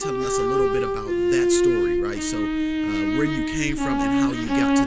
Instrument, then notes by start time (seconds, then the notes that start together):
viola
0.00 G4
1.07 F4
2.15 D#4
3.77 C#4
4.32 D#4
4.47 C#4